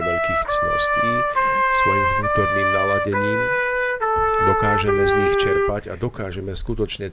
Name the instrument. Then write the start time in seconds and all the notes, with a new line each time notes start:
trumpet
0.00 E5
0.47 D5
1.35 C5
2.22 D5
3.12 B4
4.00 A4
4.86 G4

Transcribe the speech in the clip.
veľkých cností svojim vnútorným naladením, dokážeme z nich čerpať a dokážeme skutočne